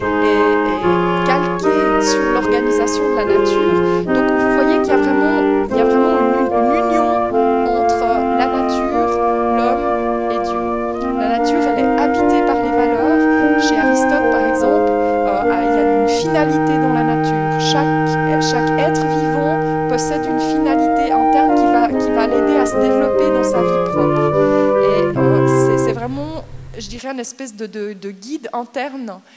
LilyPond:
<<
  \new Staff \with { instrumentName = "flute" } { \time 4/4 \tempo 4 = 74 c''4 cis''4 dis''8 cis''8 c''4~ | c''4 dis''4 ais'4 c''4 | d''4 f''4. dis''8 d''4~ | d''4. dis''16 f''2~ f''16 |
g''2 f''2 | g''1~ | g''4. f''8 g''8 f''8 dis''4~ | dis''4 d''2 c''4 | }
  \new Staff \with { instrumentName = "horn" } { \time 4/4 gis'2 ais'4 gis'4~ | gis'4 g'2 f'4~ | f'1~ | f'2 ais'2~ |
ais'4 c''2 ais'4~ | ais'1~ | ais'2. gis'8 g'8 | c''4. b'16 a'16 b'4 g'4 | }
  \new Staff \with { instrumentName = "clarinet" } { \time 4/4 dis'4 f'4 dis'2 | f'4 dis'4 d'4 c'4 | ais4 c'8 ais8 c'4 ais4~ | ais4. c'8 d'8 dis'8 f'8 d'8 |
dis'2. d'4 | dis'1~ | dis'2~ dis'8 f'8 dis'8 d'8 | c'8 dis'8 gis'8 f'8 d'8 g'16 f'16 e'4 | }
  \new Staff \with { instrumentName = "tuba" } { \time 4/4 gis4 f4 g4 gis4 | g8 f8 c'4 g4 a4 | ais4 a2 ais4~ | ais2~ ais8 c'8 d'8 ais8 |
dis'8 d'8 c'8 ais8 gis4 ais4 | dis1~ | dis4 dis'4. d'8 c'8 ais8 | gis8 g8 f8 d8 g4 c4 | }
>>